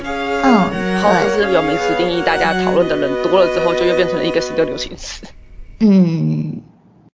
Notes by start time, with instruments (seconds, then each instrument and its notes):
0.00 cello C#4, viola G#4, violin C#5 F5
0.70 cello F#3, viola A#4, violin F#5
1.04 cello A#3
1.40 cello C#4, viola G#4, violin F5
1.77 cello B3
2.09 cello A#3, viola F#4, violin F#5
2.43 cello F#3
2.77 cello B3, violin B4 D#5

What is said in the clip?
嗯，然后就是有名词定义，大家讨论的人多了之后，就又变成了一个新的流行词。嗯，